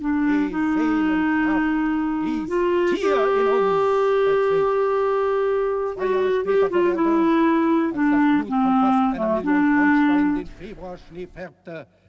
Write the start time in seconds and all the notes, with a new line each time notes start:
0.00 D4
0.50 D#4
2.47 F4
3.00 G4
5.96 F#4
6.44 G4
6.70 F4
6.94 E4
7.93 D4
8.48 C4
9.15 A3
9.43 D4